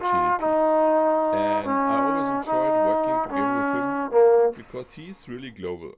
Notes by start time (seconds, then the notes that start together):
0.00 F4
0.39 D#4
1.64 C#4
2.46 D#4
3.30 C#4
4.11 A#3